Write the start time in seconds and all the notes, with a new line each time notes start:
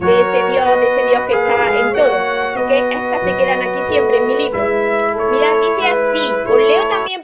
0.00 F#3 F#4 A#4 C#5
0.64 B3 B4 D#5
1.28 A#3 G#4 F5
1.66 G#3
1.90 A#3 F#4 C#5 F#5
2.56 B3 B4 D#5
3.23 F#3
3.87 A3
4.52 G#3 E4 E5
5.12 A3 A4 C#5
5.79 G#3 B4
6.45 A3 A4 C#5